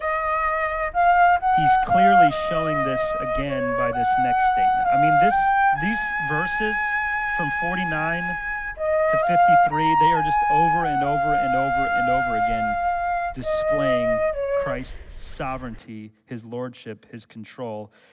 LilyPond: \new Staff \with { instrumentName = "flute" } { \time 4/4 \tempo 4 = 130 dis''2 f''4 fis''4 | f''4 dis''2~ dis''8 cis''8~ | cis''8 fis''2 f''4 g''8~ | g''8 gis''2.~ gis''8~ |
gis''2. dis''4 | f''4 ais''4 gis''4. fis''8 | f''1~ | f''4 dis''2 cis''4 | }